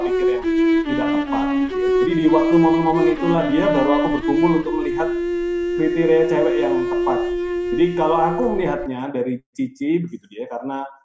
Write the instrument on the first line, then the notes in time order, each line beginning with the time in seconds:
viola
0.00 F#4
0.43 E4
0.84 D4
1.26 C#4
1.70 F#4
2.09 E4
2.94 F4
3.17 C#4
3.37 D4
4.22 E4
4.65 F4